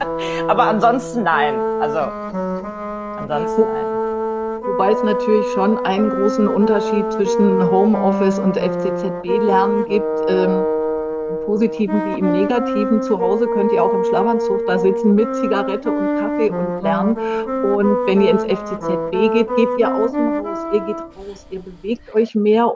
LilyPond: \new Staff \with { instrumentName = "bassoon" } { \time 4/4 \tempo 4 = 91 e2 a4 gis8 fis8 | gis4 a2 b4~ | b4 c'4 a4 ais4 | g4 f4 ais4 dis4~ |
dis2 dis'8 d'8 c'4 | ais2. c'4 | d'4 f8 g8 a8 c'8 b8 a8 | gis8 e8 a8 b8 c'8 d'8 e'4 | }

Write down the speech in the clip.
Aber ansonsten nein. Also ansonsten nein. Wobei es natürlich schon einen großen Unterschied zwischen Homeoffice und FCZB-Lernen gibt. Ähm, Im Positiven wie im Negativen. Zu Hause könnt ihr auch im Schlafanzug da sitzen mit Zigarette und Kaffee und lernen. Und wenn ihr ins FCZB geht, geht ihr aus dem Haus, ihr geht raus, ihr bewegt euch mehr.